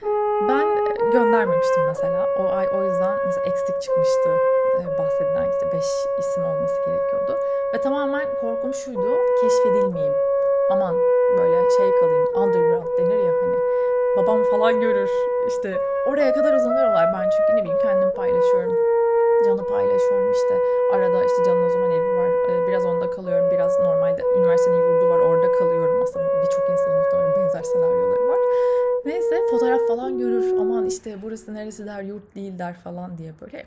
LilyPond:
\new Staff \with { instrumentName = "horn" } { \time 4/4 \tempo 4 = 62 gis'4 ais'8 c''8 cis''2 | c''4 cis''2.~ | cis''4~ cis''16 b'4 cis''4 b'8.~ | b'8. ais'8 b'2~ b'8.~ |
b'16 cis''8 dis''8 e''8 dis''8 cis''8 b'8 ais'8.~ | ais'16 b'2.~ b'8. | cis''4 b'2 cis''4~ | cis''8 b'4. ais'4 fis'4 | }